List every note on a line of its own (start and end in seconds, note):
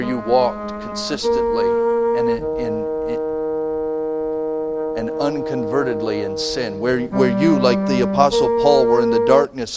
0.00 1.18 G#3
1.22 2.37 A#3
2.37 7.08 D#3
7.10 8.28 G3
8.29 9.45 A#3